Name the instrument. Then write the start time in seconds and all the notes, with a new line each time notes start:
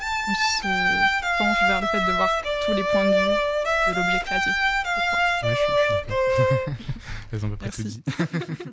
violin
0.00 A5
0.62 G5
1.22 F5
1.81 E5
2.44 D5
3.65 E5
3.92 F5
4.26 G5
4.84 F5
5.42 D5
6.09 C5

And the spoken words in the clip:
on se penche vers le fait de voir tous les points de vue de l'objet créatif. je crois. Ouais, je, je suis d'accord. Elles ont près tout dit.